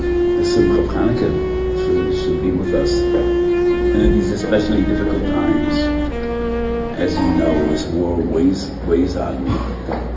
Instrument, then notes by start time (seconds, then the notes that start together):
viola
0.00 F4
0.90 F#4
2.62 F4
4.37 D#4
5.23 D4
6.10 A#3
6.98 D#4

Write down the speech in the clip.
the Simcha of Hanukkah should, should be with us. In these especially difficult times, as you know, this war weighs, weighs on me.